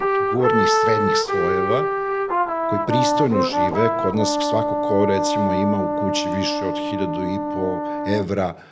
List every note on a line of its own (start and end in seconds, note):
0.00 0.37 G4
0.43 1.25 A4
1.28 2.29 G4
2.29 2.47 F4
2.47 2.88 E4
2.88 3.29 D4
3.30 3.50 C4
3.50 3.71 D4
3.73 4.14 E4
4.14 8.26 D4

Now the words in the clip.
gornjih srednjih slojeva, koji pristojno žive, kod nas svako ko recimo ima u kući više od hiljadu i po evra